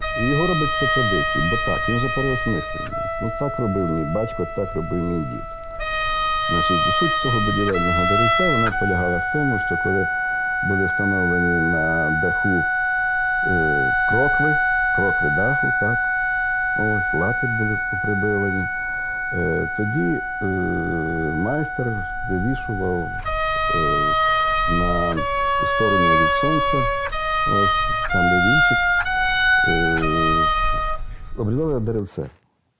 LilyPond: \new Staff \with { instrumentName = "oboe" } { \time 4/4 \tempo 4 = 62 dis''2. e''4~ | e''2 dis''2 | e''4 fis''2.~ | fis''1~ |
fis''1~ | fis''1 | dis''2 cis''2 | dis''4 f''4 fis''4 dis''4 | }